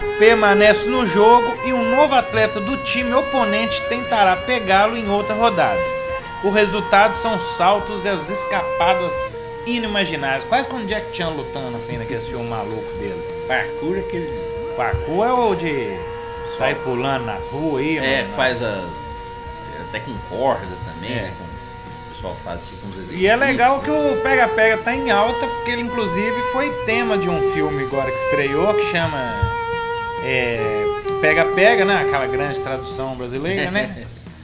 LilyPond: \new Staff \with { instrumentName = "violin" } { \time 4/4 \tempo 4 = 58 gis'4 ais'8 c''8 cis''2~ | cis''4 c''4 ais'2 | c''4 ais'2.~ | ais'1~ |
ais'1~ | ais'2. a'4 | ais'4 b'4 g'4 c''8 gis'8 | ais'4. gis'8 g'2 | }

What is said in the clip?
permanece no jogo e um novo atleta do time oponente tentará pegá-lo em outra rodada. O resultado são saltos e as escapadas inimagináveis. Quase como Jack Chan lutando assim naquele filme maluco dele. Parkour é aquele. Parkour é o de sair pulando nas ruas aí, É, mano. faz as. é, Até com corda também, É. né? Com, o pessoal faz tipo uns exercícios. E é legal que o Pega Pega tá em alta, porque ele inclusive foi tema de um filme agora que estreou, que chama é, Pega Pega, né? Aquela grande tradução brasileira, né?